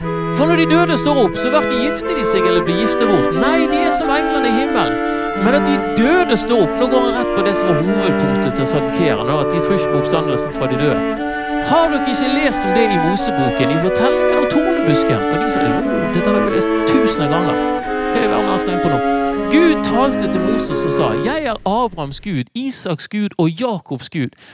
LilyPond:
<<
  \new Staff \with { instrumentName = "flute" } { \time 4/4 \tempo 4 = 90 b'2 e''4 c''4 | d''4 e''8 f''8 g''4 f''4~ | f''4.~ f''16 e''4 d''4 e''16~ | e''4.~ e''16 d''2 e''16~ |
e''8. fis''2 g''4 fis''16~ | fis''16 e''8 d''4 e''4 fis''4 e''16~ | e''16 d''8 cis''4 fis''2~ fis''16 | f''4 dis''2 cis''4 | }
  \new Staff \with { instrumentName = "clarinet" } { \time 4/4 gis'2 b'4 a'4 | g'2 a'2~ | a'2~ a'16 g'8 f'4 ais'16~ | ais'8. a'2.~ a'16~ |
a'2~ a'8. b'4 cis''16~ | cis''8. b'4. a'4. b'16~ | b'8. a'2 gis'4~ gis'16~ | gis'2~ gis'8 fis'8 f'4 | }
  \new Staff \with { instrumentName = "viola" } { \time 4/4 e'2.~ e'8 f'8 | e'8 d'8 c'8 d'8 e'2 | d'4.~ d'16 cis'4 d'4~ d'16~ | d'8. cis'4 fis'2 cis'16~ |
cis'8. d'2. cis'16~ | cis'8. fis'4 e'4 d'8 cis'8 b16~ | b8. e'4 d'4 dis'4~ dis'16~ | dis'8 cis'4. c'4 gis4 | }
  \new Staff \with { instrumentName = "cello" } { \time 4/4 e2 gis4 a4 | b4 c'4 cis'4 d'4 | g8. a2 ais8 a8 g16~ | g8. a4 d2 a16~ |
a8. d'4 cis'4 b4 ais16~ | ais8. b4 cis'4 d'4 gis16~ | gis8. a4 b4 c'4~ c'16 | cis'4 gis4 gis,4 cis4 | }
>>